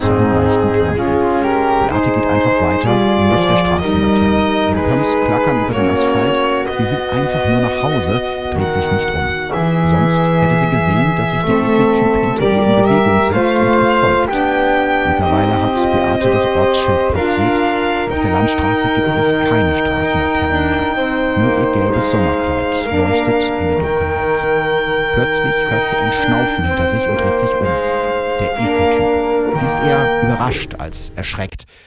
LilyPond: <<
  \new Staff \with { instrumentName = "violin" } { \time 4/4 \tempo 4 = 63 gis'4. ais'8 c''4 d''4 | dis''4 b'4 cis''4 dis''4~ | dis''4 fis''4 e''2~ | e''4 d''8 e''8 f''4 g''4 |
dis''2 f''4 g''4~ | g''2. f''4~ | f''4 g''2.~ | g''4 f''2 g''4 | }
  \new Staff \with { instrumentName = "flute" } { \time 4/4 dis'4 f'8 g'8 gis'2 | ais'4 gis'4 fis'2~ | fis'2 gis'2 | a'4 ais'4 c''4 g'4~ |
g'4 c''4 ais'2~ | ais'2 c''2 | ais'1 | c''2 ais'2 | }
  \new Staff \with { instrumentName = "saxophone" } { \time 4/4 c'4 cis'4 dis'4 f'4 | dis'2 cis'4 b4~ | b1 | c'4 g'4 f'4 d'4 |
dis'8 f'8 g'4 f'4 dis'4~ | dis'1 | d'4 dis'2.~ | dis'2 d'4 ais4 | }
  \new Staff \with { instrumentName = "double bass" } { \time 4/4 gis,4 gis2 g8 f8 | g4 gis4 ais4 b4~ | b4 dis4 e2 | a4 g4 a4 b4 |
c'2 d'4 dis'4 | dis4 dis'8 d'8 c'8 ais8 gis4 | ais4 dis2 dis'8 d'8 | c'8 ais8 gis4 ais4 dis4 | }
>>